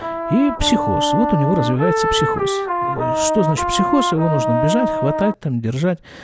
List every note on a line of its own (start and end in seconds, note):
0.00 0.59 E4
0.59 1.77 D4
1.78 2.37 A4
2.37 2.67 G4
2.67 2.97 F4
2.98 3.56 D#4
3.56 4.16 F4
4.17 5.34 D#4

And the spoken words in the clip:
И психоз. Вот у него развивается психоз. Что значит психоз? Его нужно бежать, хватать, там, держать,